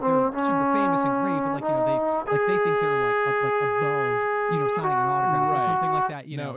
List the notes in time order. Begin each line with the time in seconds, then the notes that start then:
0.00 C4
0.32 C#4
1.61 D#4
2.26 G#4
4.83 F#4